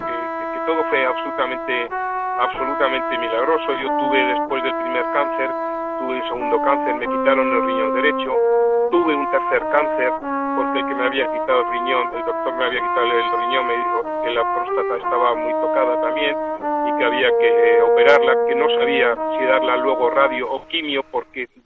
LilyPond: \new Staff \with { instrumentName = "trombone" } { \time 4/4 \tempo 4 = 94 e'2. fis'4 | e'2 d'4 e'4~ | e'2 d'4 c'4~ | c'4 ais4 f'4 dis'4 |
cis'4. dis'8 f'4 e'4 | f'2 dis'8 f'8 g'8 f'8 | dis'2 d'4 ais4~ | ais2 dis'2 | }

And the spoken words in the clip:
Que, que, que, todo fue absolutamente, absolutamente milagroso. Yo tuve después del primer cáncer, tuve un segundo cáncer, me quitaron el riñón derecho, tuve un tercer cáncer porque el que me había quitado el riñón, el doctor me había quitado el riñón, me dijo que la próstata estaba muy tocada también y que había que eh, operarla, que no sabía si darla luego radio o quimio porque